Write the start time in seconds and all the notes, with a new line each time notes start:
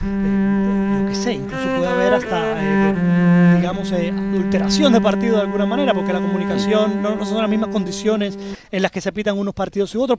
0.01 G3
1.51 C4
1.84 B3
2.24 A3
2.57 G3
2.94 F3
3.72 G3